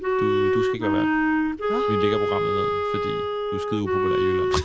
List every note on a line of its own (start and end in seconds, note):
0.00 0.77 F#4
0.77 1.54 D#4
1.58 3.83 G#4
3.83 4.60 F#4